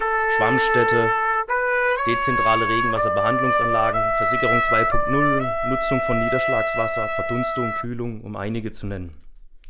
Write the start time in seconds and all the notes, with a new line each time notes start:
0.00 A4
1.48 B4
1.97 C#5
2.96 D5
3.93 E5
4.91 D5
5.40 E5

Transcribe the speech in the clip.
Schwammstätte, dezentrale Regenwasserbehandlungsanlagen, Versickerung 2.0, Nutzung von Niederschlagswasser, Verdunstung, Kühlung, um einige zu nennen.